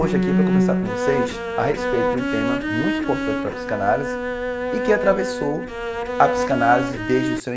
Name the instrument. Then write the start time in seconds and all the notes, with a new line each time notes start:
cello
0.00 F#3
0.86 B3
1.31 A#3
1.75 B3
2.18 C#4
2.61 D#4
3.03 C#4
3.52 B3
5.68 A#3
6.06 B3
6.49 C#4
6.96 D#4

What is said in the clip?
hoje aqui para conversar com vocês a respeito de um tema muito importante para a psicanálise e que atravessou a psicanálise desde o seu